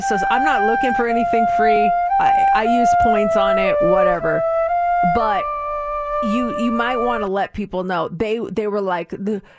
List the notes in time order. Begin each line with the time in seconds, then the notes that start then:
0.00 G5
1.06 F5
2.08 G5
2.63 F5
3.14 E5
3.64 D5
4.19 E5
4.68 F5
5.18 D5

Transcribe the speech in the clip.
So I'm not looking for anything free. I I use points on it, whatever. But you you might want to let people know they they were like the